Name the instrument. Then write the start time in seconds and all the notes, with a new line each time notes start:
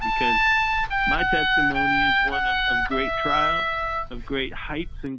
oboe
0.00 A5
0.90 G5
1.17 F#5
1.74 G5
2.31 F#5
2.90 E5